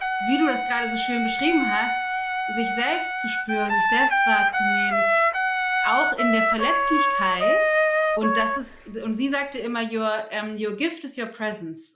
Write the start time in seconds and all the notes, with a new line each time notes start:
0.00 F#5
3.48 G5
3.69 A5
4.10 G5
4.52 F#5
4.91 E5
5.33 F#5
6.17 E5
6.58 C#5
7.39 D#5
8.21 C#5